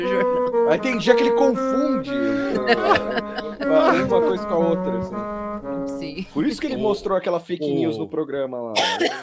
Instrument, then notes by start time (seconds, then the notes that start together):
bassoon
0.00 B3
0.51 A#3
0.77 G#3
1.05 A#3
1.53 C4
2.05 C#4
2.53 G#3
3.59 C#4
3.83 C4
4.08 A#3
4.34 G#3
4.57 F#3
5.11 G#3
5.60 C#3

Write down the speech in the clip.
o jornal. Aí tem dia que ele confunde uh, uh, uh, uma coisa com a outra, assim. Sim. Por isso que ele O- mostrou aquela fake news o- no programa lá.